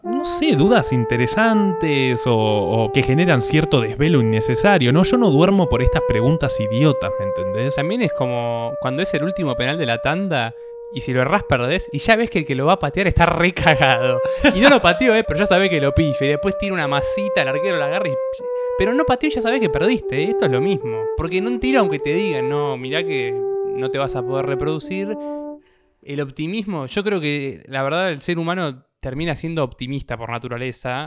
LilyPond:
\new Staff \with { instrumentName = "horn" } { \time 4/4 \tempo 4 = 75 f'8 g'8 a'2 g'4~ | g'4 a'4 g'4 b'4 | c''2 d''2~ | d''4 ais'2.~ |
ais'4 c''4 cis''8 dis''8 d''4~ | d''4 c''2 b'4 | a'4 g'4 a'8 fis'8 g'8 a'8~ | a'8 g'4. fis'4 d'4 | }